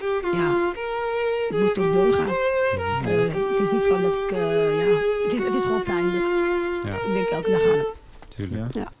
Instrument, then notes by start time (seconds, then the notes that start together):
violin
0.00 G4
0.23 F4
0.75 A#4
1.51 G#4
1.77 G4
2.27 C5
2.77 A#4
3.05 G#4
3.33 G4
4.34 G#4
5.38 F#4
5.85 F4
6.91 A#4
7.42 A4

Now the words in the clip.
ja, ik moet toch doorgaan. Mhm. Eh, het is niet van dat ik, eh, ja, het is, het is gewoon pijnlijk. Ja, Ik denk elke dag aan hem. tuurlijk. Ja.